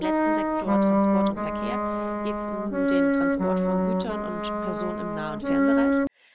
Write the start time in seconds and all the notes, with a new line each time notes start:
0.00 D#4
0.65 G3
1.35 G#3
2.70 C#4
3.38 F#3
4.06 G#3
5.41 C#4